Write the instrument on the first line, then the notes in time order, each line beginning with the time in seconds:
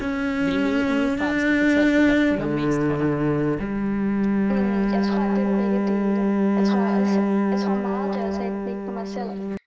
cello
0.00 C#4
1.18 D4
2.37 D3
3.59 G3